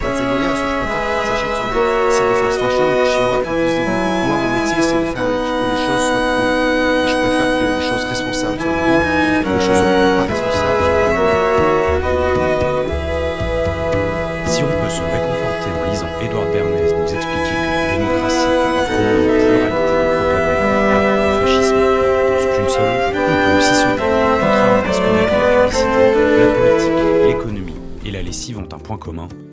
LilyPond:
<<
  \new Staff \with { instrumentName = "violin" } { \time 4/4 \tempo 4 = 70 e''2. dis''4 | gis''2 fis''2~ | fis''2 gis''4 fis''4 | e''2 dis''4 e''4~ |
e''1 | gis''4 fis''4. e''4.~ | e''2~ e''8 f''8 g''4 | e''4 d''4 c''8 b'4. | }
  \new Staff \with { instrumentName = "viola" } { \time 4/4 cis''4 b'4 cis''4 b'4~ | b'1~ | b'2. ais'4 | b'4 cis''4 b'2~ |
b'2. gis'4 | b'2 a'4 g'4~ | g'1 | c''4. b'8 a'4. gis'8 | }
  \new Staff \with { instrumentName = "cello" } { \time 4/4 gis'2 fis'2 | e'2 dis'2~ | dis'2 e'8 dis'8 cis'4 | gis'4 fis'2 gis'4~ |
gis'1 | e'2 dis'4 b4~ | b4 c'2 d'4 | c'8 b8 a8 b8 c'8 d'8 e'4 | }
  \new Staff \with { instrumentName = "bassoon" } { \time 4/4 cis'4 gis4 ais4 b4 | e8 fis8 gis8 e8 b2~ | b2 e4 fis4 | gis4 ais4 b4 e4~ |
e1~ | e4 b4 b,4 e4 | g4 c'2 b4 | a8 g8 fis8 gis8 a4 e4 | }
>>